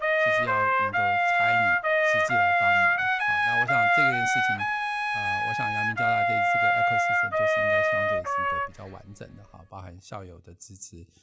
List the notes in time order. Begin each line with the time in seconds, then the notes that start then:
0.00 D#5
0.46 C5
0.93 F5
1.82 D#5
2.29 F5
2.98 F#5
3.19 G#5
3.67 F5
4.11 F#5
4.58 G#5
5.96 F5
7.31 D#5
8.24 C#5